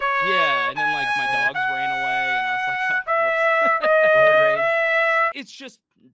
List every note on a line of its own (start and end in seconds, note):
0.00 0.74 C#5
0.75 1.51 G#5
1.54 3.06 F#5
3.06 3.81 E5
3.81 4.56 D#5
4.56 5.32 E5